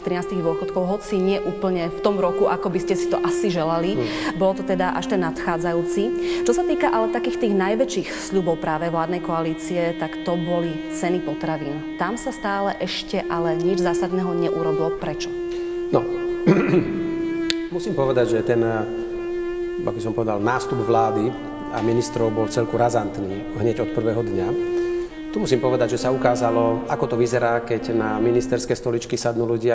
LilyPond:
\new Staff \with { instrumentName = "viola" } { \time 4/4 \tempo 4 = 67 g'4 gis'4 g'4 f'4 | dis'4 c'4 f'2~ | f'4 dis'2.~ | dis'2~ dis'8. f'4 g'16~ |
g'8. f'2 e'4 f'16~ | f'2~ f'8. g'4 d'16~ | d'2 dis'4 f'4 | dis'4 c'4 ais4 c'4 | }